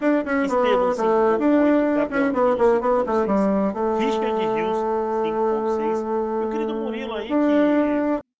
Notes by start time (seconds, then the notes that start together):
0.00 D4
0.25 C#4
0.48 B3
0.97 A3
1.38 D4
2.10 C#4
2.32 B3
2.58 A#3
2.80 B3
3.06 A3
3.26 G3
3.73 A3
7.28 D4